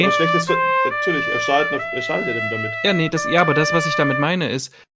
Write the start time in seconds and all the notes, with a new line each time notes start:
0.02 D5
0.47 C5
0.90 D5
1.78 E5
3.14 D5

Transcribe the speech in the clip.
ist aber schlechtes. Für, natürlich, er schadet, er schadet ja dem damit. Ja, nee, das, ja, aber das, was ich damit meine, ist,